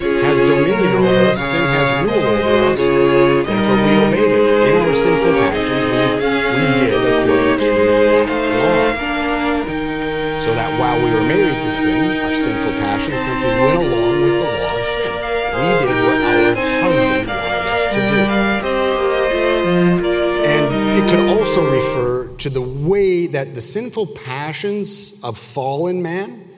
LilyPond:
<<
  \new Staff \with { instrumentName = "violin" } { \time 4/4 \tempo 4 = 87 cis''4. dis''8 f''4 dis''4 | cis''4 dis''4 c''4 ais'8. cis''16 | dis''4 f''4 dis''8 cis''8 c''4 | f''2 g''2~ |
g''2. a''4 | ais''2 f''4 g''4 | gis''8 g''8 f''4 g''8 f''8 dis''4~ | dis''4 d''4 dis''4 c''4 | }
  \new Staff \with { instrumentName = "violin" } { \time 4/4 gis'4 ais'8 c''8 cis''4 c''4 | gis'4 ais'4 gis'4. g'8 | gis'2 g'4 gis'4 | c''4 ais'2.~ |
ais'2. c''4 | d''2~ d''8 c''8 ais'4 | c''4 d''2 c''4~ | c''4 ais'2. | }
  \new Staff \with { instrumentName = "viola" } { \time 4/4 f'4 fis'4 gis'4. fis'8 | f'4 dis'2 cis'4 | dis'4 cis'8 c'8 ais4 dis'4~ | dis'4 d'4 dis'2~ |
dis'1 | f'4 ais'4. gis'8 g'8 f'8 | dis'4 ais'2 g'4 | f'2 dis'8 f'8 g'4 | }
  \new Staff \with { instrumentName = "cello" } { \time 4/4 cis'4 fis4 cis4 gis4 | cis4 g4 gis4 ais4 | c'4 cis'4 dis'4 gis4 | a4 ais4 dis2~ |
dis4 dis'4 cis'4 c'4 | ais2. dis'8 d'8 | c'4 ais4 g4 c'8 ais8 | a8 f8 ais8 a8 g4 dis4 | }
>>